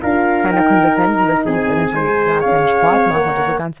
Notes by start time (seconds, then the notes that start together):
0.00 D4 F4 A#4 F5
0.47 D#4 G5
0.95 A#5
1.45 C4 G#4 G#5
1.93 G#3 G#4 C5
2.40 C#4 C#5 F5
2.90 C4
3.11 A#3 A#4 F#5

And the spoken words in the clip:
keine Konsequenzen, dass ich jetzt irgendwie gar keinen Sport mache oder so ganz